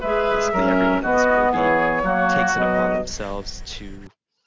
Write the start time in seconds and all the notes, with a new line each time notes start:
0.00 G#3 G#4 B4 E5
0.52 F#3 C#4 A#4
1.02 B3 F#4 D#5
1.51 E3 G#4 C#5
2.02 F#3 A#3 F#4
2.53 B2 F#3 D#5